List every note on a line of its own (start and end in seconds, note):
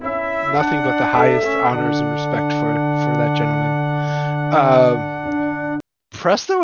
0.00 0.57 C#4
0.00 0.57 E4
0.00 5.80 A4
0.00 0.58 E5
0.57 1.13 D4
0.57 1.42 D4
0.57 1.14 F#5
1.14 1.71 A3
1.14 1.71 E5
1.43 1.70 C#4
1.70 5.24 D3
1.70 5.80 D4
1.70 5.80 F#5
5.24 5.80 D4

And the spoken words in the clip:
nothing but the highest honors and respect for for that gentleman. Um, Presto